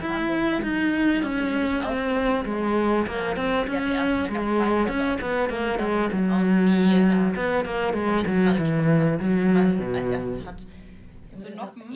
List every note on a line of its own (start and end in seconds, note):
0.00 0.61 E4
0.62 1.23 D#4
1.23 1.83 C#4
1.83 2.44 C4
2.45 3.06 G#3
3.07 3.36 A#3
3.36 3.67 C4
3.67 4.28 C#4
4.29 4.88 G#3
4.88 5.18 C#4
5.21 5.49 B3
5.49 5.79 A#3
5.79 6.09 G#3
6.12 7.34 F#3
7.35 7.65 B3
7.65 7.93 A#3
7.93 8.24 G#3
8.26 8.57 F#3
8.57 9.19 E3
9.19 9.78 F#3
9.78 10.40 B2